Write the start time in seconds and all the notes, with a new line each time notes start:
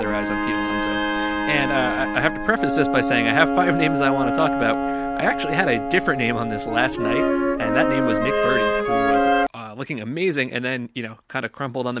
0.00 G#3 D#4 C5 G#5
2.51 C#3 C#4 G#4 F5
6.65 D#4
6.93 C#4 F4 D#5
7.28 C#5
7.56 C4 D#5
7.62 D#4
8.19 G#3 G#4 C5
8.84 C#4 C#5 F5
9.14 C5